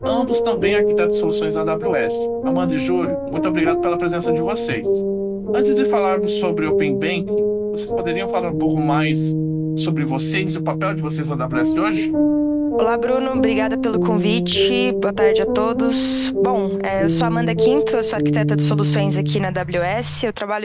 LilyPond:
\new Staff \with { instrumentName = "tuba" } { \time 4/4 \tempo 4 = 99 c'8 ais8 gis2 ais4 | c'4 cis'8 dis'8 f'4 ais4 | g4 gis2 g4 | gis4 ais4 dis2~ |
dis2. dis'4 | d'4 ais4 c'4 f4 | g4 a8 b8 c'4 g4 | e4 a4 d2 | }